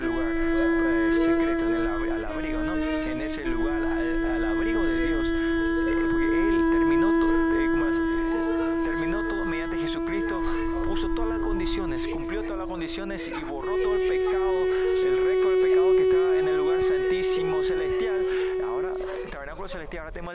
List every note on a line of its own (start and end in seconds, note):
0.00 2.26 E4
2.27 3.41 D#4
3.43 13.60 E4
13.60 19.26 F#4